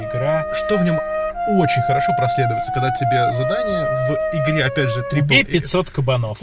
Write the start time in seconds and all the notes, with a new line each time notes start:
0.00 D#5
1.33 F5
2.64 F#5
2.98 F5
3.31 D#5
4.62 C#5